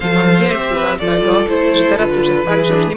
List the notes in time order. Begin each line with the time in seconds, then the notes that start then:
0.00 F3 A4 C5 F5
0.48 C4 G4 E5
0.73 B4
0.99 F3 F4 A4 D5
1.21 G3
1.48 A3 E4 C5
1.96 D3 F4 B4
2.44 E3 E4 G#4
2.67 D4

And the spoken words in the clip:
i mam wielki żal tego, że teraz już jest tak, że już nie